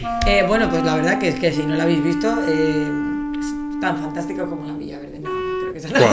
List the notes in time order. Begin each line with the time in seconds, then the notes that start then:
0.02 A#3
0.52 C4
1.49 D4
5.22 F#4